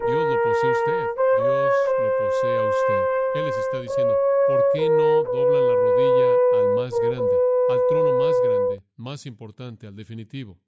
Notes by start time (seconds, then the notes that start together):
0.00 A#4
1.17 C5
1.39 C#5
1.86 C5
3.87 C#5
4.77 A#4
5.25 B4
6.91 A#4
7.17 B4